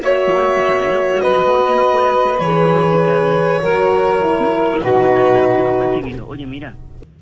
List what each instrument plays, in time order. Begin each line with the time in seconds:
0.00 double bass A#3, horn F#4, saxophone C#5, violin E5
1.21 double bass B3, saxophone B4, violin D#5
2.39 double bass E3, horn G#4, violin C#5
3.62 double bass F#3, horn F#4, saxophone A#4
4.21 horn E4
4.81 double bass B2, horn D#4, saxophone F#4, violin B4